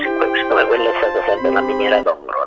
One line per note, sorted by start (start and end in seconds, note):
0.00 0.67 E4
0.00 0.67 G4
0.00 2.03 C5
0.00 0.71 G5
0.67 1.35 F4
0.67 1.36 A5
0.73 1.40 F4
1.36 2.03 C4
1.36 2.03 G4
1.36 2.03 B5